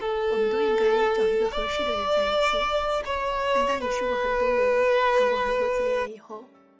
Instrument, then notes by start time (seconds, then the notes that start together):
violin
0.00 A4
1.51 D5
3.04 C#5
3.80 B4